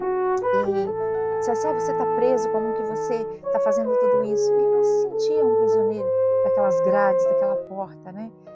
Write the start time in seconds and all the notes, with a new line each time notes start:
0.00 F#4
0.42 B4
0.64 G4
0.85 A4
3.43 C#5
3.85 B4
4.24 G#4
5.11 A4
5.97 C5